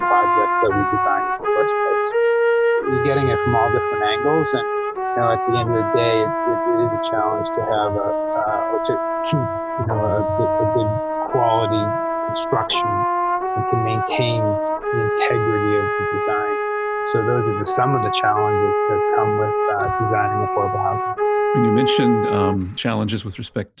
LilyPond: \new Staff \with { instrumentName = "trombone" } { \time 4/4 \tempo 4 = 85 f'4 fis'4 gis'4 ais'4 | gis'2. fis'4 | e'2. dis'4 | e'2 dis'2 |
e'2 f'4 fis'4 | dis'4 gis'2.~ | gis'4 fis'4 gis'2 | fis'2 gis'2 | }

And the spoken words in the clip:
project that we designed in the first place. You're getting it from all different angles, and you know, at the end of the day, it, it, it is a challenge to have a uh, or to keep you know a good, a good quality construction and to maintain the integrity of the design. So those are just some of the challenges that come with uh, designing affordable housing. You mentioned um, challenges with respect